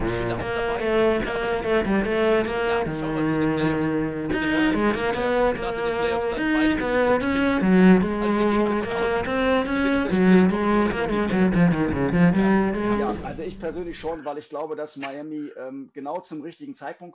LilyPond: \new Staff \with { instrumentName = "cello" } { \time 4/4 \tempo 4 = 146 ais,4 ais4 a4 ais4 | a8 g8 a4 ais4 dis4~ | dis2~ dis8 dis'4 gis8 | ais8 b4 ais2 dis'8~ |
dis'8 b4 cis'4 fis4 gis8~ | gis4. ais4 c'4 cis'8~ | cis'8 fis4 gis4 ais8 gis8 fis8 | f8 dis8 cis8 f8 g4 gis4 | }